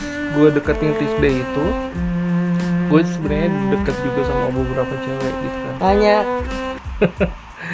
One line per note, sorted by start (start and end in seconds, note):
0.00 0.63 D4
0.64 1.26 A3
1.26 1.90 C4
1.93 3.21 F3
3.21 3.85 G3
3.89 4.51 B3
4.51 5.80 C4
5.80 6.45 B3
6.45 6.77 C4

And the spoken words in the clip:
gue deketin Rizda itu gue sebenarnya deket juga sama beberapa cewek gitu kan. Banyak